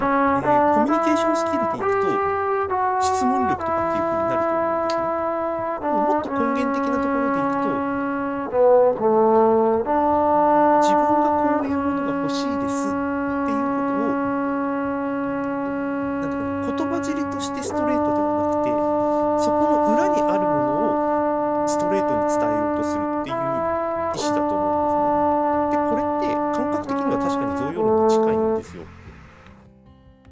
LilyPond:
\new Staff \with { instrumentName = "trombone" } { \time 4/4 \tempo 4 = 67 cis'8 d'8 e'4 g'4 fis'4 | e'2~ e'8 d'8 cis'4~ | cis'4. b8 a4 d'4~ | d'4 cis'2.~ |
cis'2.~ cis'8. d'16~ | d'1~ | d'2 e'4 d'4~ | d'2 cis'4 a4 | }